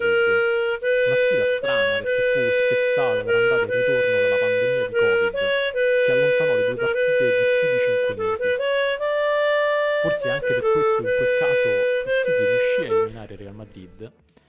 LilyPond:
\new Staff \with { instrumentName = "clarinet" } { \time 4/4 \tempo 4 = 147 ais'2 b'2 | cis''4 b'2. | ais'4 b'2. | ais'4 cis''4 b'2~ |
b'8 ais'8 b'2. | a'8 b'8 cis''4 d''2~ | d''4 cis''8 b'8 a'4 b'4~ | b'4. c''8 b'4. a'8 | }